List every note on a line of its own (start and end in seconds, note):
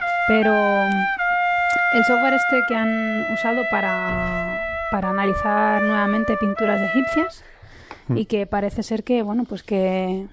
0.00 0.38 F5
0.41 1.17 G5
1.17 2.70 F5
2.70 5.00 E5
5.02 6.55 D5
6.55 7.32 E5